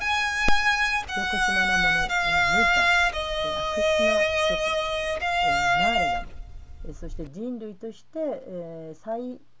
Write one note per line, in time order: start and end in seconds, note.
0.00 1.03 G#5
1.08 2.08 F#5
2.08 3.12 F5
3.13 5.20 D#5
5.20 6.24 F5